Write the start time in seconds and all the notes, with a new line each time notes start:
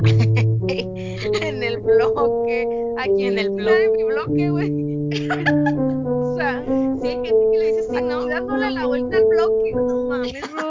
0.00 A2
0.60 F#3
1.22 G#3
1.85 A3
2.17 A#3
3.04 G3
3.63 A3
4.26 D3
5.45 D4
5.76 C4
6.04 B3
6.66 C4
7.01 B3
7.27 A3
7.88 B3
8.50 C4
8.80 B3
9.11 A3
9.72 B3